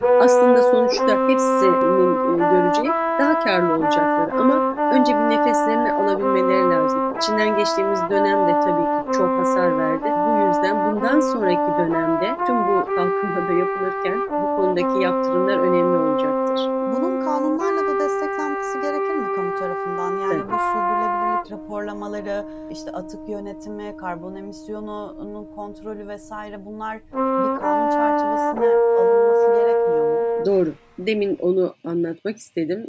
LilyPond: \new Staff \with { instrumentName = "trombone" } { \time 4/4 \tempo 4 = 63 b4 c'4. d'8 e'4 | d'8 c'8 d'4. c'4 e'8~ | e'8 d'4 c'4 d'4 c'8 | d'8 e'8 f'8 g'4. d'8 c'8~ |
c'2~ c'8 g'4.~ | g'4. f'4 dis'4.~ | dis'1~ | dis'8 c'8 d'4 ais2 | }